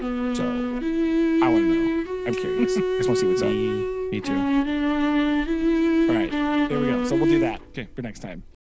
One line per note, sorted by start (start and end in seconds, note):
0.00 0.81 B3
0.81 2.05 E4
2.05 4.22 F#4
4.24 4.65 C#4
4.65 5.46 D4
5.46 6.29 E4
6.30 6.70 D4
6.70 7.11 B3
7.11 7.52 E4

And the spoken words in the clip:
so I want to know. I'm curious. I just want to see what's up. me. Me too. All right, there we go. So we'll do that Okay. for next time.